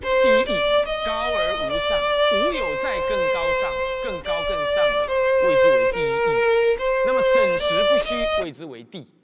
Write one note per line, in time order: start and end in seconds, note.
0.03 0.45 C5
0.46 0.85 D5
0.85 1.69 D#5
1.69 2.52 D5
2.52 4.21 C5
4.24 5.07 D5
5.07 5.92 C5
5.92 6.76 A#4
6.78 7.60 C5
7.60 8.02 D5
8.05 8.44 D#5